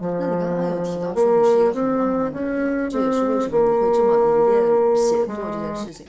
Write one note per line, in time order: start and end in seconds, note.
0.00 1.14 F3
1.14 1.73 A#3
1.73 2.32 C4
2.32 2.91 C#4
2.91 3.50 C4
3.51 5.26 A#3
5.26 5.85 G#3